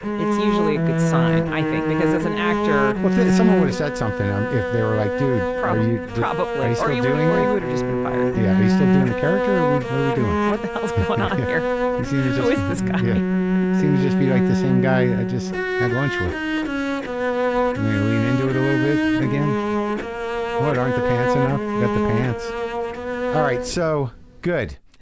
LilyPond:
\new Staff \with { instrumentName = "cello" } { \time 4/4 \tempo 4 = 81 gis4 e4 dis4 gis4 | fis4 b2.~ | b16 ais4 b4 b,4 fis8.~ | fis16 b4 ais8 gis8 ais4 b8.~ |
b16 cis'4 fis2~ fis8.~ | fis4 fis'8 f'8 dis'8 cis'8 b4 | cis'4 dis'4 gis4 ais4 | b4 gis4 ais4 b4 | }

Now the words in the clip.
it's usually a good sign, I think, because as an actor, well, if someone would have said something, um, if they were like, "Dude, prob- are you do- probably, Are you still or you would doing or you would have just been fired. yeah, are you still doing the character, or are we, what are we doing? What the hell's going on here? You seem to just, Who is this guy? Yeah, you seem to just be like the same guy I just had lunch with. You may lean into it a little bit again. What aren't the pants enough? I got the pants. All right, so good,